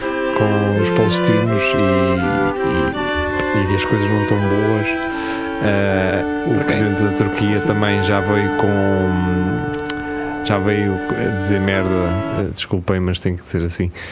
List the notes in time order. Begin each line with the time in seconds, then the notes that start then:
0.00 C4 E4 G4 C5
0.74 F3 F4 A4
1.10 B4 D5
1.45 C4 G4 C5 E5
2.15 B3 D4 G4 F5
2.55 C4 E4 G5
2.92 D4 F#4 D5 A5
3.31 C5
3.63 D#4 B4 A#5
4.38 E4 G4 G5
4.74 E4
5.10 C#4 A4
5.85 D4 F#5
7.34 D3
10.96 D4
11.69 C#4 E4 E5